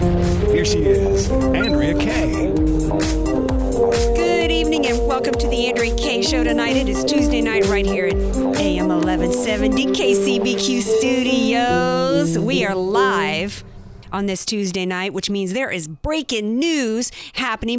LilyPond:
\new Staff \with { instrumentName = "tuba" } { \time 4/4 \tempo 4 = 144 f4 gis4 g4 c'4 | d'4 dis'4 dis4 dis'4 | c'4 ais2.~ | ais2. dis'8 d'8 |
c'4 d'4 g2 | c'8 d'8 dis'4 b4 c'4 | g2 a8 b8 c'4 | f4 e4 fis4 g4 | }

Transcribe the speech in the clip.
Here she is, Andrea Kaye. Good evening and welcome to the Andrea Kaye Show tonight. It is Tuesday night right here at AM 1170 KCBQ Studios. We are live on this Tuesday night, which means there is breaking news happening.